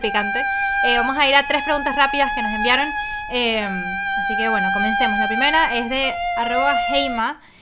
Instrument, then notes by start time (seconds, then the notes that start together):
violin
0.00 G5
1.21 G#5
3.59 G5
6.02 F5